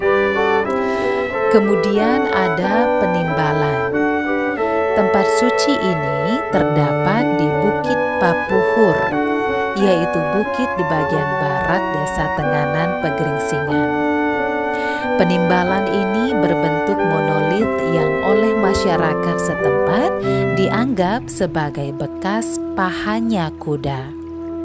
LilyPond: <<
  \new Staff \with { instrumentName = "trumpet" } { \time 4/4 \tempo 4 = 92 d''4 e''2 fis''4 | g''2 fis''4 e''4~ | e''2 fis''2 | gis''4 a''4 fis''4 gis''4~ |
gis''8 a''4. ais''4 g''4~ | g''4 fis''2 g''4~ | g''4 fis''4 g''4 e''4~ | e''4 d''2 e''4 | }
  \new Staff \with { instrumentName = "horn" } { \time 4/4 b'8 a'8 g'4 c''8 b'8 a'4 | b'4 a'4. b'8 cis''4~ | cis''2 d''4 a'4 | b'4 cis''4 a'4 d''4 |
cis''2. d''4 | a'2. b'4 | a'2 b'4 g'4 | a'2 g'2 | }
  \new Staff \with { instrumentName = "trombone" } { \time 4/4 g'8 fis'8 e'4 a'8 g'8 fis'8 e'8 | d'4 e'4 fis'8 g'8 a'4~ | a'2. d'4~ | d'4 e'4 fis'2 |
f'4 fis'2. | e'4 d'2. | e'4 d'2 c'4~ | c'2 b4 g4 | }
  \new Staff \with { instrumentName = "tuba" } { \time 4/4 g4 c'8 b8 a4 d'8 cis'8 | b4 cis'4 d'4 a4~ | a2 d4 d'8 cis'8 | b4 a4 d'8 cis'8 b4 |
cis'4 fis2 b4 | cis'4 d'4 cis'4 b4 | cis'4 d'4 g4 c'8 ais8 | a8 g8 f4 g4 c4 | }
>>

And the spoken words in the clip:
Kemudian ada penimbalan. Tempat suci ini terdapat di Bukit Papuhur, yaitu bukit di bagian barat Desa Tenganan Pegeringsingan. Penimbalan ini berbentuk monolit yang oleh masyarakat setempat dianggap sebagai bekas pahanya kuda.